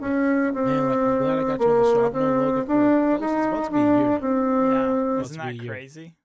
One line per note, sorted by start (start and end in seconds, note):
0.00 0.53 C#4
0.53 1.58 C4
1.58 2.11 A#3
2.12 2.65 C4
2.67 3.20 D4
3.20 3.70 D#4
3.70 4.20 D4
4.20 5.24 C4